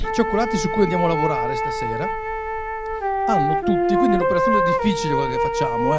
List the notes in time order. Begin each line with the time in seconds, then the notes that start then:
0.02 A4
3.00 G4
3.62 F4
4.19 C5
4.78 A#4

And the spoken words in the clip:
cioccolati su cui andiamo a lavorare stasera hanno tutti, quindi è un'operazione difficile quella che facciamo,